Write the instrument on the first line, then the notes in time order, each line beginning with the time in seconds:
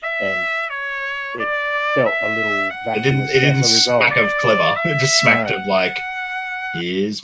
trumpet
0.02 E5
0.69 C#5
1.39 D5
2.05 E5
2.70 F#5
4.09 D5
4.75 E5
5.45 F#5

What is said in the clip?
and it felt a little It didn't. It as a didn't result. smack of clever. It just smacked No. of like, here's